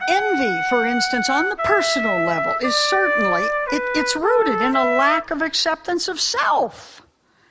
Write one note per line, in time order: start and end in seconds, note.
0.00 1.57 F#5
1.57 2.62 E5
2.62 3.66 D5
3.66 4.19 B4
4.23 4.73 A4
4.73 5.25 E5